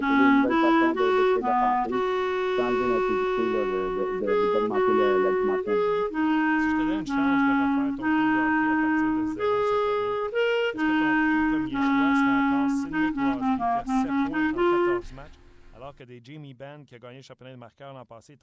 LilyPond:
\new Staff \with { instrumentName = "clarinet" } { \time 4/4 \tempo 4 = 128 cis'4 e'4 fis'4 b4 | fis'1~ | fis'4 gis'4 fis'2 | gis'4 dis'2 cis'4~ |
cis'4 dis'2. | gis'2 ais'4 dis'4~ | dis'4 cis'2~ cis'8 dis'8 | cis'8 c'8 ais8 c'8 cis'8 dis'8 f'4 | }